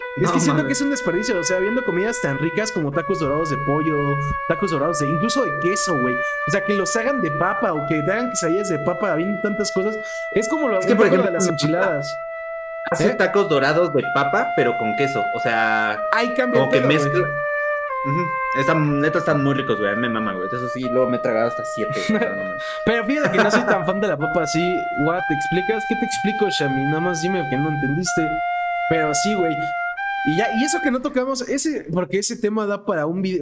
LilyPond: \new Staff \with { instrumentName = "trumpet" } { \time 4/4 \tempo 4 = 62 b'2. cis''4~ | cis''4 d''2. | e''1~ | e''2~ e''8 f''4.~ |
f''8 dis''4 d''4 c''4 d''8~ | d''4. dis''2~ dis''8~ | dis''4 f''4 g''2~ | g''4 f''2 g''4 | }